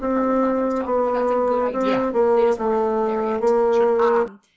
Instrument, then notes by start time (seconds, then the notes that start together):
bassoon
0.00 C4
0.85 B3
1.72 C4
2.13 A#3
2.58 A3
3.40 A#3